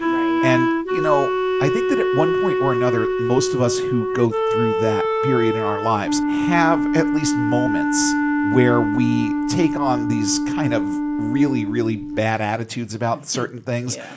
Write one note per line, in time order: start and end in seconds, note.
0.00 0.84 E4
0.84 4.27 F#4
4.29 6.00 A4
6.02 12.21 D4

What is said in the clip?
Right. and you know I think that at one point or another, most of us who go through that period in our lives have at least moments where we take on these kind of really, really bad attitudes about certain things, Yeah.